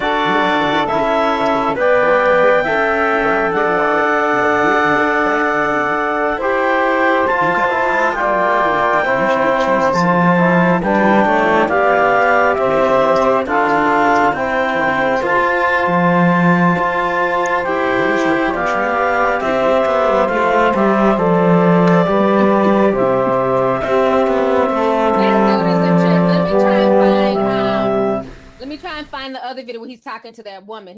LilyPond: <<
  \new Staff \with { instrumentName = "clarinet" } { \time 4/4 \tempo 4 = 68 d''4 e''4 g''2 | fis''2.~ fis''16 g''8.~ | g''16 a''4 g''2 a''8.~ | a''16 g''4 f''4 e''4 f''8.~ |
f''16 g''4 a''2~ a''8. | g''4 f''4 e''4 f''8 e''8 | d''2 e''2~ | e''4 d''2 e''4 | }
  \new Staff \with { instrumentName = "saxophone" } { \time 4/4 a'2 d''4 e''4 | d''2.~ d''16 c''8.~ | c''4~ c''16 d''4 c''4.~ c''16~ | c''16 b'8 cis''8 d''4 c''4 a'8.~ |
a'16 c''2.~ c''8.~ | c''4 d''4 c''2~ | c''4 b'4 c''4 g'4 | a'2 g'2 | }
  \new Staff \with { instrumentName = "trombone" } { \time 4/4 fis'4 e'4 b'4 a'4~ | a'2.~ a'16 g'8.~ | g'16 f'8 e'8 f'4 e'4 f'8 e'16~ | e'16 d'4 g'2 f'8.~ |
f'16 e'4 f'2~ f'8. | g'2. f'8 g'8 | a'4 g'2 c'4~ | c'2 b4 g4 | }
  \new Staff \with { instrumentName = "cello" } { \time 4/4 d'4 cis'4 b4 cis'4 | d'2.~ d'16 e'8.~ | e'16 f'4 ais4 c'4 f8.~ | f16 g8 a8 b4 c'4 d'8.~ |
d'16 c'4 f'8. f4 f'4 | e'4 b4 c'8 b8 a8 g8 | f4 g4 c4 c'8 b8 | a8 g8 f4 g4 c4 | }
>>